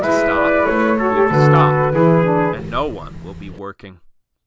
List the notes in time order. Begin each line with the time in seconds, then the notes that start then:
0.00 G#3 E4 B4 E5
0.34 D5
0.66 A3 C#5
0.98 F#4 A4
1.12 G4
1.30 D3 F#4 B4
1.92 E3 E4 G#4
2.23 D4